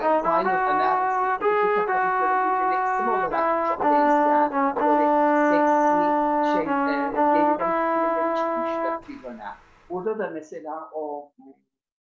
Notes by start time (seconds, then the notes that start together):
0.00 D#4
0.23 E4
0.44 F#4
1.41 G#4
1.87 F#4
3.30 E4
3.82 D4
4.50 C#4
4.79 D4
6.65 C#4
7.15 D4
7.59 E4